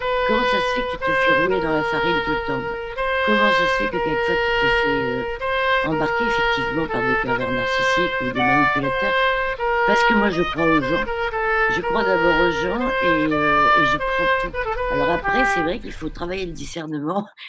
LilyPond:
\new Staff \with { instrumentName = "oboe" } { \time 4/4 \tempo 4 = 122 b'2 c''4 ais'4~ | ais'2 c''2 | ais'2. c''4 | ais'2 a'8. ais'16 c''4~ |
c''4 d''4 c''4. ais'8~ | ais'4 dis''8 d''8 c''8 ais'8 a'4 | ais'2 c''4 d''4~ | d''8 c''4 b'16 a'16 b'4 g'4 | }